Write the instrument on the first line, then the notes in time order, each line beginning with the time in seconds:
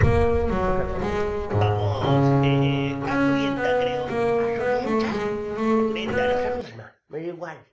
double bass
0.02 A#3
0.50 F#3
1.01 G#3
1.51 G#2
2.03 C#3
3.07 C#4
3.57 B3
4.09 A#3
4.58 B3
4.84 A3
5.10 G#3
5.57 A3
6.11 B3